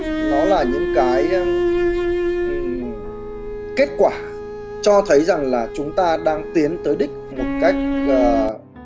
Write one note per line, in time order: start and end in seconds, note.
0.00 0.57 D#4
0.59 2.81 F4
2.81 7.34 G#4
7.37 8.49 C#4